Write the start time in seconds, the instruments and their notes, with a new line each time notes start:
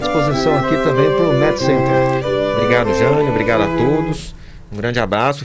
0.00 tuba B3, viola D4, flute D5, violin F5
0.30 tuba C4, viola E4, flute G4, violin E5
0.45 viola F4
0.62 viola G4, flute C5
0.94 tuba G3, violin D5
1.26 viola F4, flute B4
1.58 tuba C3, viola E4, flute G4, violin C5
2.21 tuba G3, viola D4, flute B4, violin D5
2.53 tuba G#3, viola B3
2.83 tuba A3, viola C4, flute A4, violin C5
3.20 viola D4, violin B4
3.49 tuba E3, viola E4, flute G#4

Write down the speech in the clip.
disposição aqui também para o Med Center. Obrigado, Jânio, obrigado a todos. Um grande abraço.